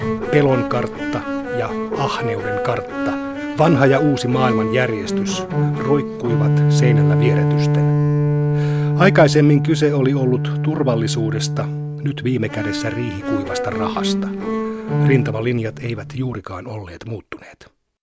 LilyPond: \new Staff \with { instrumentName = "double bass" } { \time 4/4 \tempo 4 = 125 a8 b8 cis'8 a8 d'8 cis'8 b8 a8 | gis8 ais8 b4 cis'4 d'8 cis'8 | b4 a4. g8 fis8 d8 | a4 d2.~ |
d1~ | d1~ | d2 d'4. cis'8 | b8 a8 g4 a4 d4 | }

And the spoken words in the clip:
pelon kartta ja ahneuden kartta, vanha ja uusi maailman järjestys, roikkuivat seinällä vieretysten. Aikaisemmin kyse oli ollut turvallisuudesta, nyt viime kädessä riihikuivasta rahasta. Rintamalinjat eivät juurikaan olleet muuttuneet.